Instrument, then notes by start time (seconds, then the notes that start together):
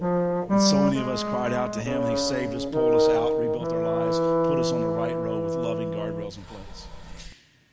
bassoon
0.00 F3
0.48 G3
0.92 G#3
1.84 C#3
2.71 D#3
3.59 E3